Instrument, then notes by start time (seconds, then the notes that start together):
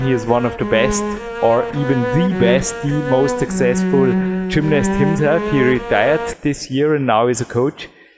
cello
0.00 B3
0.30 A#3
0.59 G#3
1.16 A#3
1.74 B3
2.30 F#3
2.60 A#3
2.90 B3
3.47 F#3
4.61 G3
5.18 G#3
5.76 A#3